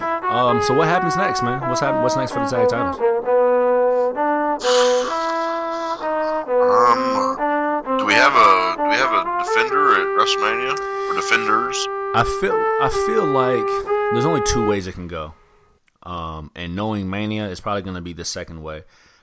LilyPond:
\new Staff \with { instrumentName = "trombone" } { \time 4/4 \tempo 4 = 130 e'8 fis'8 gis'4 fis'4. e'8 | dis'4 cis'8 b8 cis'8 ais8 b4~ | b4 d'4 b4 e'4~ | e'4 dis'4 b4 c'4 |
d'4 c'8 d'8 e'4 d'8 e'8 | f'8 a'8 g'2.~ | g'2. a'4 | g'2 gis'2 | }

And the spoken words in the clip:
Um. So what happens next, man? What's happen? What's next for the tag titles? Um. Do we have a do we have a defender at WrestleMania or defenders? I feel I feel like there's only two ways it can go. Um, and knowing Mania is probably going to be the second way.